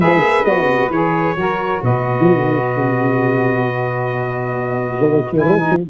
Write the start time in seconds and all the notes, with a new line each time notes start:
0.00 G#3 G#4 B4 E5
0.20 A#3
0.44 B3 F#4 D#5
0.89 E3 G#4 C#5
1.35 F#3 F#4 A#4
1.82 B2 B4 D#5
5.34 E3 E4 G#5
5.57 D#4